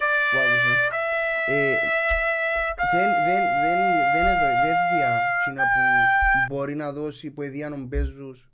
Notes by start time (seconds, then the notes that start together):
0.00 D5
0.91 E5
2.78 F5
5.57 G5